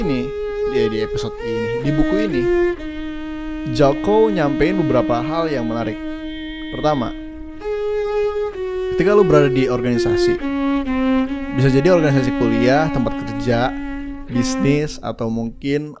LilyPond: \new Staff \with { instrumentName = "viola" } { \time 4/4 \tempo 4 = 130 gis'2. ais'4 | dis'4 f'4 dis'2~ | dis'1~ | dis'1~ |
dis'8 gis'2 fis'4.~ | fis'4. f'4 cis'4 c'8~ | c'8 cis'2.~ cis'8~ | cis'2. c'4 | }